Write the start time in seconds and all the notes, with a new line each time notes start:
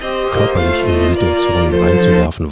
0.00 C4 G4 C5 D#5
0.27 A#3
0.56 A3 F4 F5
0.86 D#5
1.12 A#3 A#4 D5
1.70 F3 A4 C5
1.99 D#4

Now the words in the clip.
körperlich in die Situation reinzuwerfen